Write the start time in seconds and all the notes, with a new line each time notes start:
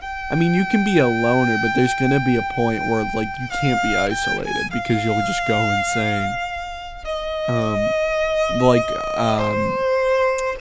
0.00 G5
3.50 F5
4.10 G5
4.44 G#5
4.70 F5
7.04 D#5
9.38 C5